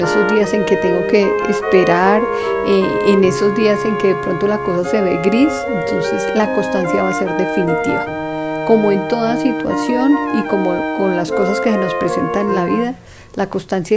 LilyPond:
<<
  \new Staff \with { instrumentName = "trumpet" } { \time 4/4 \tempo 4 = 149 ais'4 dis''2 c''4 | dis''4 cis''2 c''4 | cis''1 | f''2. g''4 |
gis''4 f''4 g''4 f''4 | g''1 | ais''4. gis''8 g''2 | f''4 dis''4 cis''4 c''4 | }
  \new Staff \with { instrumentName = "horn" } { \time 4/4 f'4 ais'2 gis'4 | c''4 ais'2 gis'4~ | gis'1 | cis''1 |
c''4. ais'2~ ais'8~ | ais'1~ | ais'1 | c''2~ c''8 ais'4 a'8 | }
  \new Staff \with { instrumentName = "trombone" } { \time 4/4 d'4 dis'2~ dis'8 f'8 | fis'4 f'4 e'4 dis'4 | f'1 | gis'2 ais'2 |
dis'4 f'4 dis'4. d'8 | dis'1 | f'8 dis'8 f'4 dis'2 | c'4 f'2. | }
  \new Staff \with { instrumentName = "tuba" } { \time 4/4 gis4 fis4 g4 gis4 | a4 ais8 gis8 g4 gis4 | cis1 | cis'4. c'8 ais8 gis8 g4 |
c'4 d'4 dis'4 ais4 | dis2. dis'4 | d'2 dis'2 | a2 ais4 f4 | }
>>